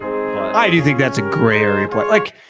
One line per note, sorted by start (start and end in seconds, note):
0.00 0.74 G#3
0.00 0.76 C4
0.00 0.75 D#4
0.00 1.11 G#4
0.76 1.53 C#3
0.76 1.49 C#4
0.76 1.14 F4
1.15 1.51 G4
1.15 1.50 A#4
1.49 2.26 G#3
1.49 1.87 D#4
1.49 2.26 G#4
1.49 1.88 C5
1.89 2.26 F4
1.89 2.26 C#5